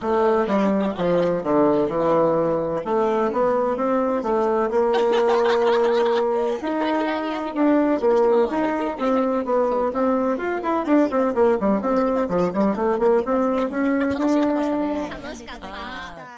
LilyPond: \new Staff \with { instrumentName = "bassoon" } { \time 4/4 \tempo 4 = 127 a4 g4 f4 d4 | e2 a4 b4 | c'4 a4 ais2~ | ais2 dis'2 |
d'4 ais4 dis'4 c'4 | b4 c'4 f'8 e'8 d'8 c'8 | ais8 g8 c'4 f8 g8 a8 ais8 | c'4 cis'4 d'2 | }